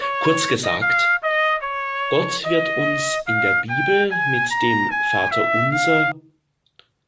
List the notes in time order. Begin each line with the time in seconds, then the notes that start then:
0.00 C#5
0.63 D#5
0.81 F5
1.22 D#5
1.60 C#5
2.43 D#5
3.26 F5
3.68 G5
4.09 G#5
4.50 A#5
4.90 G#5
5.30 E5
5.71 F5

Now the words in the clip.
Kurz gesagt, Gott wird uns in der Bibel mit dem Vater unser